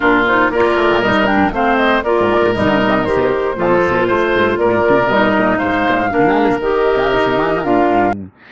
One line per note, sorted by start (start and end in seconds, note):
0.00 0.50 A#2
0.00 0.25 D4
0.00 0.51 F4
0.00 0.24 A#4
0.26 0.53 D#4
0.26 0.52 C5
0.50 0.75 A#3
0.50 1.04 F4
0.50 1.53 A#4
0.50 1.02 D5
0.75 1.00 A3
1.01 1.51 G3
1.01 1.25 D#4
1.01 1.26 D#5
1.25 1.51 D4
1.25 1.51 G5
1.51 2.02 A3
1.51 2.04 C4
1.51 2.04 C5
1.51 1.76 F5
1.76 2.02 D#5
2.03 2.54 A#3
2.03 2.55 F4
2.03 3.56 A#4
2.03 2.54 D5
2.54 3.04 G3
2.54 3.06 D#4
2.54 3.04 D#5
3.04 3.55 D#3
3.04 3.55 G4
3.04 4.57 C5
3.55 4.08 F3
3.55 5.08 F4
3.55 4.07 A4
4.07 4.57 A3
4.07 4.58 C5
4.57 5.08 A#3
4.57 5.58 A#4
4.57 5.08 D5
5.08 5.59 G3
5.08 6.09 D#4
5.08 5.58 D#5
5.58 6.10 G#3
5.58 6.09 C5
5.58 6.59 F5
6.09 6.59 A#3
6.09 6.60 D4
6.09 8.13 A#4
6.59 7.10 D#3
6.59 7.63 G4
6.59 7.63 D#5
7.12 7.62 D#4
7.63 8.13 D4
7.63 8.13 F4
7.63 8.13 F5